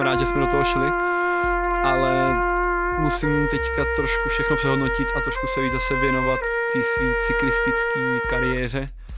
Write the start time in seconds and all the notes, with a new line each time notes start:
0.00 F4
3.21 A#4
5.35 C5
6.41 A#4